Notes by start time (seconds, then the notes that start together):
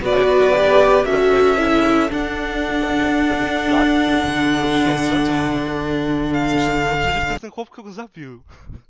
0.00 B3 F#4 B4 D5
0.55 G4
1.04 C#4 F#4 A4 E5
1.57 E4
2.09 D4 F#5
4.22 D3
6.33 F5